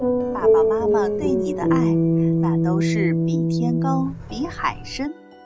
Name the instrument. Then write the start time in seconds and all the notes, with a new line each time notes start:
tuba
0.00 B3
0.41 A3
0.80 G#3
1.21 F#3
1.62 E3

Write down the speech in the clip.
爸爸妈妈对你的爱。那都是比天高，比海深，